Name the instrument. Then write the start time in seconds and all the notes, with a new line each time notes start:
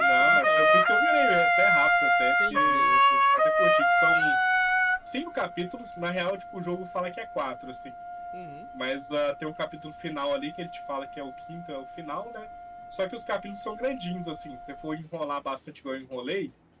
trumpet
0.00 F5
0.42 D#5
0.85 F5
2.54 C#5
3.37 D#5
3.80 F5
4.19 F#5
4.98 F5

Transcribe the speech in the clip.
Não, 30 é por isso que eu zerei, é até rápido até, Entendi. porque de fato é curtinho. São cinco capítulos, na real, tipo, o jogo fala que é quatro, assim. Uhum. Mas ah, tem um capítulo final ali que ele te fala que é o quinto, é o final, né? Só que os capítulos são grandinhos, assim. Se você for enrolar bastante igual eu enrolei,